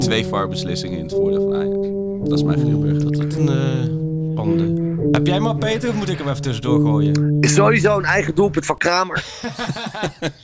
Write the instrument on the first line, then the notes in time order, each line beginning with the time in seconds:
tuba
0.00 F#3
1.10 G3
2.22 D3
3.32 D#3
4.42 E3
5.00 D3
5.55 C#3
6.64 D3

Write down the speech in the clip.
Twee VAR-beslissingen in het voordeel van Ajax. Dat is mijn Oeh, Geelburger. Dat is een eh, spannende. Heb jij hem al, Peter, of moet ik hem even tussendoor gooien? Is sowieso een eigen doelpunt van Kramer.